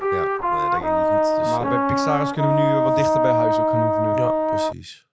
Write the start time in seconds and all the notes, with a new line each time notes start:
0.00 G4
0.42 F4
0.81 D#4
1.63 C#4
2.36 D#4